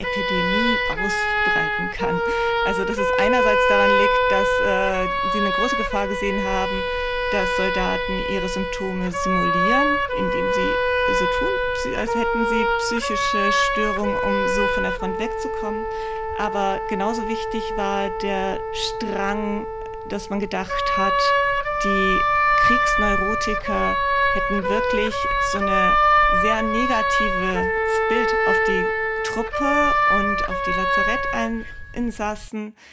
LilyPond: \new Staff \with { instrumentName = "oboe" } { \time 4/4 \tempo 4 = 61 b'4 gis'4 ais'4 b'4~ | b'4 cis''4 b'2~ | b'4~ b'16 cis''4 b'4.~ b'16~ | b'16 ais'4 cis''4 b'4 a'8.~ |
a'1~ | a'4 cis''4 d''2 | cis''4 b'8 cis''8 d''4 cis''4 | a'2 d''4 cis''4 | }